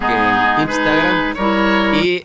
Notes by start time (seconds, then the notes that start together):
0.00 G#3 B3 D#4 G#4
0.66 D#4 G#4 B4
1.34 G3 E4 A#4 C#5